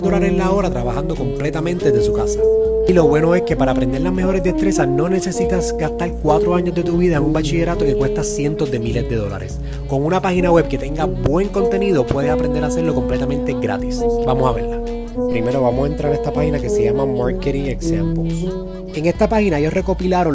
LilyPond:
\new Staff \with { instrumentName = "tuba" } { \time 4/4 \tempo 4 = 101 f4 fis4 cis4 gis4 | a4 ais4 c'4 cis'8 dis'8 | f'4 ais4. gis8 fis8 f8 | dis8 cis8 gis2 cis4~ |
cis4. cis'4 fis4 ais8~ | ais8 b2. ais8~ | ais4. b4. ais8 b8 | gis4 fis4 e4 fis4 | }